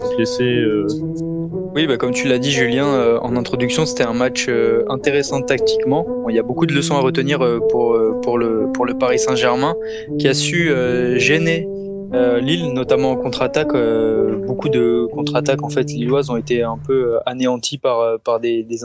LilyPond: \new Staff \with { instrumentName = "tuba" } { \time 4/4 \tempo 4 = 119 b4 dis4 e4 fis4 | b4 ais8 gis8 ais8 fis8 b4~ | b4 gis4 cis'8 b8 a4 | b4 e2 a4 |
b4 c'4 a2 | d4 e8 f8 g2 | c'4 b8 a8 b8 cis'8 d'4 | g4 a4 d2 | }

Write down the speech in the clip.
peux te laisser. Euh, oui, bah, comme tu l'as dit, Julien, en introduction, c'était un match intéressant tactiquement. Il y a beaucoup de leçons à retenir pour, pour, le, pour le Paris Saint-Germain, qui a su gêner Lille, notamment en contre-attaque. beaucoup de contre-attaques en fait lilloises ont été un peu anéanties par, par des, des